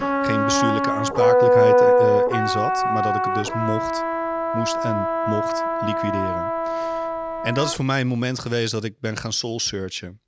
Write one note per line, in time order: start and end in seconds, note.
0.00 1.14 C#4
1.16 2.31 B3
2.31 3.46 F#4
3.47 7.77 E4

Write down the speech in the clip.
geen bestuurlijke aansprakelijkheid in zat, maar dat ik het dus mocht, moest en mocht liquideren. En dat is voor mij een moment geweest dat ik ben gaan soul searchen.